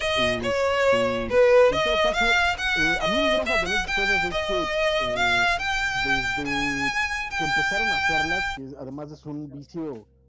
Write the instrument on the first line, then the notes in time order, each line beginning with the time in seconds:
violin
0.00 D#5
0.42 C#5
1.29 B4
1.72 D#5
2.13 F5
2.58 F#5
3.00 D#5
3.46 E5
3.65 F#5
3.87 G5
4.31 D#5
5.15 F5
5.58 G5
6.45 G#5
7.30 G5